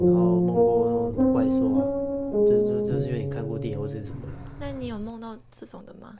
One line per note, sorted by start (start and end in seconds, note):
0.00 0.53 F3
0.53 1.12 A#3
1.17 1.74 C4
1.74 2.32 C#4
2.32 2.90 G#3
2.90 4.07 C#3